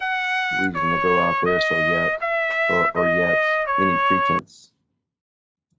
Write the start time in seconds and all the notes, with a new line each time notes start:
0.00 F#5
0.74 C#5
1.45 D#5
2.21 E5
2.95 D#5
3.66 C#5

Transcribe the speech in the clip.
reason to go out there, so yet, or or yet, any pretense.